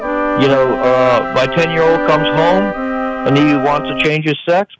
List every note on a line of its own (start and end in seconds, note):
0.00 0.45 B3
0.00 0.45 D4
0.00 4.07 G4
0.00 0.45 D5
0.45 1.36 C4
0.45 1.81 C4
0.45 1.81 E5
1.39 1.84 C3
1.82 2.74 B3
1.82 2.73 D4
1.82 2.72 D5
2.72 4.07 C4
2.72 3.64 C4
2.72 4.07 D#5
3.64 4.07 C3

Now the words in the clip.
you know, uh, my ten year old comes home and he wants to change his sex.